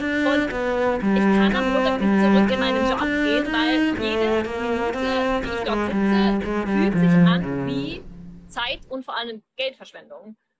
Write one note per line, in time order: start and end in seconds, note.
0.00 0.49 D4
0.51 1.00 B3
1.01 1.50 G3
1.52 1.99 C4
1.99 2.49 G3
2.49 2.98 C4
2.99 3.45 D4
3.45 3.94 D#4
3.97 4.45 A3
4.45 4.93 A#3
4.93 5.42 C4
5.44 5.66 A#3
5.66 5.91 G#3
5.91 6.40 G3
6.44 6.67 G#3
6.67 6.91 G3
6.93 7.41 F3
7.41 7.90 C#3